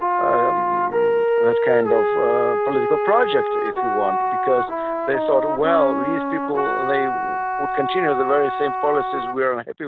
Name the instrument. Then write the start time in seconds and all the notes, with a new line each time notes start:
trombone
0.00 F4
0.91 A#4
1.85 G#4
3.75 F#4
4.68 E4
5.12 D#4
5.60 C#4
6.55 F#4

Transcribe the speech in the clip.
um, that kind of uh, political project, if you want, because they thought, well, these people they would continue the very same policies we are unhappy